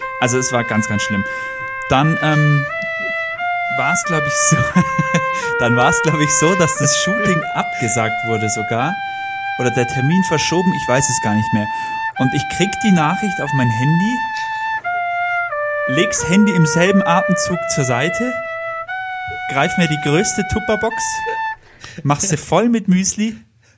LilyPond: \new Staff \with { instrumentName = "trumpet" } { \time 4/4 \tempo 4 = 89 c''2. d''4 | e''4 f''4 d''4 c''4 | ais'4 c''4 d''4 f''4~ | f''4 g''2 a''4~ |
a''2 g''2 | a''2 f''4 d''4 | ais'4 d''4 e''2 | fis''2. a''4 | }